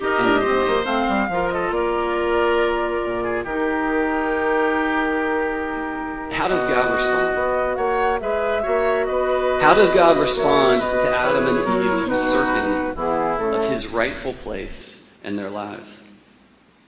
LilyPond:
<<
  \new Staff \with { instrumentName = "flute" } { \time 4/4 \tempo 4 = 139 dis''2 f''4. dis''8 | d''1 | ais'1~ | ais'2. dis''4~ |
dis''2 fis''4 e''4~ | e''4 dis''2. | e''4 dis''4 cis''2 | b'2 gis'4 a'4 | }
  \new Staff \with { instrumentName = "oboe" } { \time 4/4 ais'4 c''2 ais'8 a'8 | ais'2.~ ais'8 gis'8 | g'1~ | g'2. fis'4~ |
fis'2 cis''4 b'4 | cis''4 b'2. | cis''4 b'2 ais'4 | fis'2 e'2 | }
  \new Staff \with { instrumentName = "clarinet" } { \time 4/4 g'2 c'4 f'4~ | f'1 | dis'1~ | dis'2. fis'4~ |
fis'2. gis'4 | fis'1~ | fis'2 gis'4 fis'8 e'8 | dis'2 b4 a4 | }
  \new Staff \with { instrumentName = "bassoon" } { \time 4/4 dis'8 d'8 c'8 ais8 a8 g8 f4 | ais2. ais,4 | dis1~ | dis2. b,4~ |
b,4 b4 ais4 gis4 | ais4 b2. | ais4 b4 e4 fis4 | b,2 e4 cis4 | }
>>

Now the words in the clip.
and in blame. How does God respond? How does God respond to Adam and Eve's usurping of his rightful place in their lives?